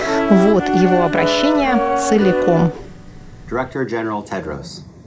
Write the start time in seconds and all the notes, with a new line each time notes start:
0.00 C#4 E4 A4 E5
0.29 G4
0.56 D4 F#4 F#5
1.11 G#3 B4 E5
1.61 A#3 C#4 C#5 F#5
2.16 B3 D4 F#4 B4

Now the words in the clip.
Вот его обращение целиком. Director General Tedros,